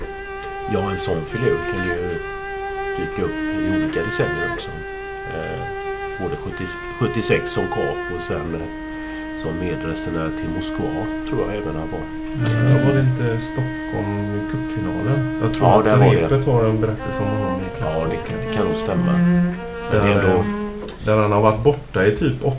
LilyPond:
\new Staff \with { instrumentName = "cello" } { \time 4/4 \tempo 4 = 92 g'2 f'4 g'4~ | g'4 dis'4 f'4 g'4~ | g'2 f'2~ | f'4 dis'2.~ |
dis'2. d'4 | dis'1~ | dis'2 c'4 ais4 | a4 f4 ais4 gis4 | }